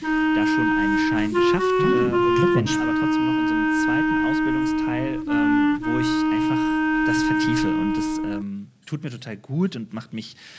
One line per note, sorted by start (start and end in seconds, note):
0.01 1.32 D#4
1.32 1.57 F4
1.57 2.09 F#4
2.09 2.62 F4
2.63 5.25 D#4
5.25 5.78 D4
5.79 8.42 D#4